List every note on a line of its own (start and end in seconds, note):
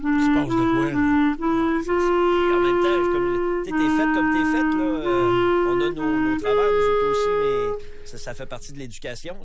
0.00 0.46 D4
0.46 0.90 E4
0.90 1.35 D4
1.38 1.84 E4
1.85 3.67 F4
3.67 5.02 D#4
5.02 5.93 F4
5.94 6.40 D#4
6.41 7.78 G#4